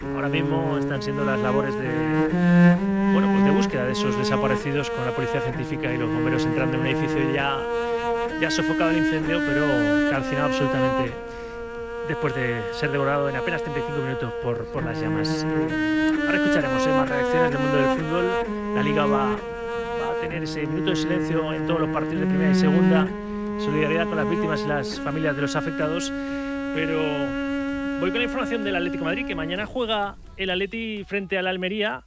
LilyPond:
\new Staff \with { instrumentName = "cello" } { \time 4/4 \tempo 4 = 65 cis4 gis4 dis8 f8 g4 | gis4 ais4 dis2 | ais4 dis'4 d'4 c'4 | ais1 |
dis4 dis'8 d'8 c'8 b8 c'8 ais8 | gis4 ais4 dis2 | fis4 gis2 cis'4~ | cis'1 | }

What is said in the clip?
Ahora mismo están siendo las labores de... Bueno, pues de búsqueda de esos desaparecidos con la policía científica y los bomberos entrando en un edificio ya ya sofocado el incendio, pero calcinado absolutamente después de ser devorado en apenas 35 minutos por, por las llamas. Eh, ahora escucharemos eh, más reacciones del mundo del fútbol. La liga va, va a tener ese minuto de silencio en todos los partidos de primera y segunda. Solidaridad con las víctimas y las familias de los afectados. Pero voy con la información del Atlético Madrid, que mañana juega el Atleti frente al Almería.